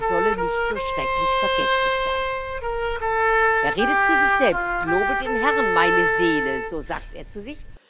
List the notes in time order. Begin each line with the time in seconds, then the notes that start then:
0.00 A4
0.36 A#4
0.75 C5
2.61 A#4
3.00 A4
3.78 G4
4.51 F4
4.86 G4
5.24 A4